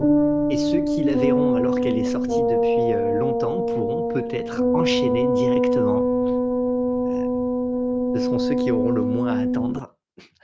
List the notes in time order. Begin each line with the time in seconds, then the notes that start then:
0.00 D4
1.13 B3
2.28 A#3
4.56 B3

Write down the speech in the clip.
Et ceux qui la verront alors qu'elle est sortie depuis euh, longtemps pourront peut-être enchaîner directement. Euh, ce seront ceux qui auront le moins à attendre.